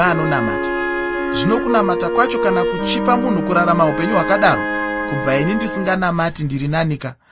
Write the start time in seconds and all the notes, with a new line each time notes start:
0.00 C#3 F4 G#4 C#5
1.11 C#4
1.64 A#3 A#4
2.75 G3 D#4
3.81 G#3 G#4 C5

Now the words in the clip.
anonamata zvino kunamata kwacho kana kuchipa munhu kurarama upenyu hwakadaro kubva ini ndisinganamati ndiri nanika.